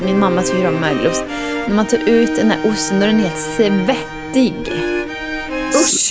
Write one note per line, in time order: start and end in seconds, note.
0.00 0.87 C3
0.00 1.26 D#4
0.00 1.27 G4
0.00 0.83 C5
0.83 1.26 C4
0.83 1.25 D#5
1.26 1.68 A#3
1.26 1.66 D4
1.26 5.49 A#4
1.26 1.70 F5
1.66 4.62 D#4
1.66 2.52 D#4
1.72 4.64 G5
2.52 4.63 D#3
4.64 5.07 D4
4.64 5.06 F4
4.64 5.06 G#5
5.06 5.90 D#4
5.06 5.48 D#4
5.06 5.50 G5
5.48 5.90 C4
5.48 5.90 C5
5.48 5.90 G#5